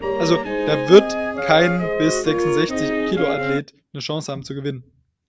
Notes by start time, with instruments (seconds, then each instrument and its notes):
0.00 tuba G3, viola A#3, horn C#5, trumpet A#5
0.44 tuba G#3, viola D#4, horn C5, trumpet G#5
0.86 tuba C4, viola G#4, horn D#5
1.34 tuba C#4, horn C#5, trumpet F5
1.78 tuba G#3, horn C5, trumpet D#5
2.02 viola F#4
2.24 tuba A#3, viola F4, horn A#4, trumpet C#5
2.67 tuba C4, viola D#4, horn G#4, trumpet D#5
3.15 tuba C#4, viola C#4, trumpet F5
3.37 viola C4